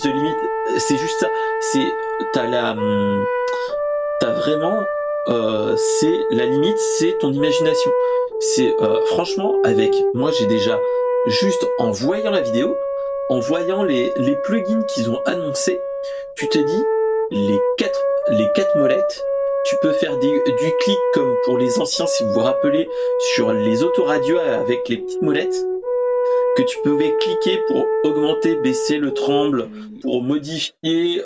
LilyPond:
\new Staff \with { instrumentName = "horn" } { \time 4/4 \tempo 4 = 65 a'2. b'4 | d''2 a'2 | b'4 a'4 g'4 b'4~ | b'4 cis''2.~ |
cis''4.~ cis''16 a'4 b'8 cis''8 d''16~ | d''8. cis''4 b'2 cis''16~ | cis''8. b'2~ b'16 fis'4 | b'4 a'2~ a'8 gis'8 | }